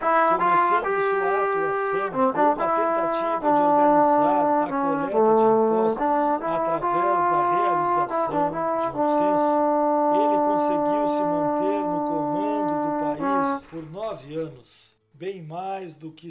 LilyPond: \new Staff \with { instrumentName = "trombone" } { \time 4/4 \tempo 4 = 141 e'4 f'4 g'2~ | g'4 c'8 d'8 e'2 | d'2. cis'4 | a2 d'4 e'4 |
f'2. e'8 d'8 | e'4 d'2.~ | d'1~ | d'2. cis'4 | }